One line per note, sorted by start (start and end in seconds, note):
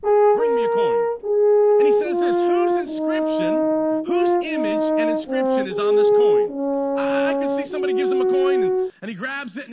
0.03 0.38 G#4
0.38 1.19 A#4
1.23 2.04 G#4
2.04 2.85 F4
2.86 4.06 D#4
4.06 4.43 F4
4.43 5.24 D#4
5.26 5.67 C4
5.69 6.47 G#4
6.47 7.69 C#4
7.69 8.90 F#4